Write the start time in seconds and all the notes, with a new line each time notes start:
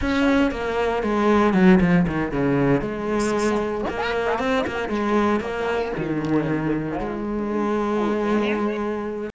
0.01 C#4
0.51 A#3
1.02 G#3
1.53 F#3
1.80 F3
2.07 D#3
2.31 C#3
2.81 G#3
3.89 A#3
4.38 C4
4.66 A#3
4.88 G#3
5.40 A#3
5.97 D#3
6.99 G#3